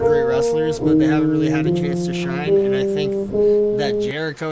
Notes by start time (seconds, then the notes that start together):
0.00 A#3
0.81 D#3
1.64 F3
2.45 G3
3.31 G#3